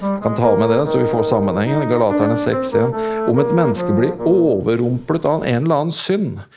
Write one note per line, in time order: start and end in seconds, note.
0.00 0.20 G3
0.20 0.40 G#3
0.41 0.83 A#3
0.84 1.64 D#3
1.64 2.06 D#4
2.08 2.50 D4
2.51 2.71 C4
2.71 2.91 A#3
2.91 3.32 A3
3.33 3.75 A#3
3.75 4.17 F3
4.17 4.58 A#2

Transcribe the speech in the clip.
kan ta med det så vi får sammenhengen, Galaterne 6,1. Om et menneske blir overrumplet av en eller annen synd,